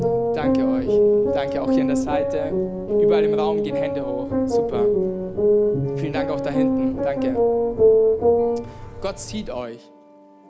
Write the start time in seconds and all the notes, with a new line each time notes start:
0.00 A#3
0.42 C4
0.86 G#3
1.24 C#4
1.65 C4
2.09 C#4
2.50 F#3
2.87 G#3
3.69 C#4
4.30 C4
4.50 A#3
4.73 G#3
4.93 F#3
5.36 G#3
5.73 C#3
6.14 C#4
6.53 C4
6.97 C#4
7.16 C4
7.34 A#3
7.77 A3
8.20 A#3